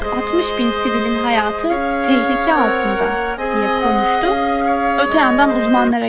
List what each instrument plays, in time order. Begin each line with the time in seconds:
0.00 bassoon G#3, clarinet G#4, oboe C5, flute D#5
1.68 bassoon C#4, oboe C#5, flute F5
2.51 bassoon C4, clarinet A#4, flute F#5
2.97 bassoon A#3
3.37 bassoon C4, clarinet G#4, oboe D#5, flute G#5
3.79 flute F#5
4.21 bassoon C#4, flute F5
4.65 oboe C#5
5.07 bassoon G#3, flute D#5
5.48 oboe C5
5.73 clarinet F#4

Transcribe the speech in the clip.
60 bin sivilin hayatı tehlike altında diye konuştu. Öte yandan uzmanlara